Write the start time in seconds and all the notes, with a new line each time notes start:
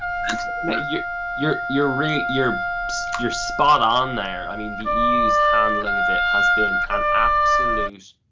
0.00 F5
4.84 D5
5.84 F5
6.89 D5